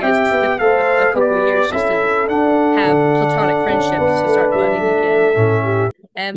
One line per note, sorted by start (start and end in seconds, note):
0.00 0.30 C4
0.00 0.58 G4
0.00 0.56 E5
0.00 0.58 G5
0.31 0.59 B3
0.59 1.14 A3
0.59 1.14 A4
0.59 1.13 C5
0.59 1.15 F5
1.13 1.70 B3
1.13 1.70 G4
1.13 1.69 B4
1.19 1.71 D5
1.71 2.27 C#4
1.71 2.27 E4
1.71 3.95 A4
1.71 2.27 E5
2.27 2.83 D4
2.27 5.34 D4
2.27 4.51 F#5
2.84 3.38 D3
3.38 3.66 D4
3.68 3.96 C#4
3.95 4.24 B3
3.95 4.79 B4
4.24 4.52 A3
4.51 4.79 G3
4.51 5.91 E5
4.79 5.35 A3
4.79 5.63 A4
5.34 5.91 A2
5.34 5.90 C#4
5.63 5.91 G4